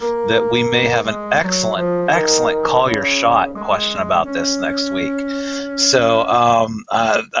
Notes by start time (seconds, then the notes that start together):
0.00 A#3
1.04 G#3
1.42 F#3
1.76 F3
2.12 D#3
2.83 C#3
3.54 G#3
4.23 C#4